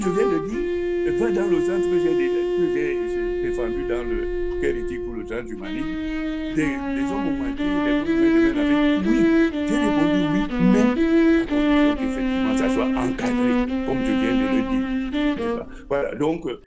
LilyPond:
\new Staff \with { instrumentName = "viola" } { \time 4/4 \tempo 4 = 123 g'4 f'2.~ | f'1~ | f'2.~ f'8 dis'8~ | dis'4. cis'2 d'8~ |
d'8 e'4 d'4 e'4 d'8~ | d'4. b4 e'4 d'8~ | d'8 c'2~ c'8 b4 | c'2. d'8 ais8 | }